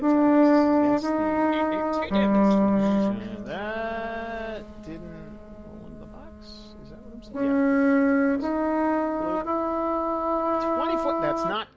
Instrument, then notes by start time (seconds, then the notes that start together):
bassoon
0.00 D4
1.01 D#4
2.10 G3
3.14 G#3
7.33 C#4
8.41 D#4
9.44 E4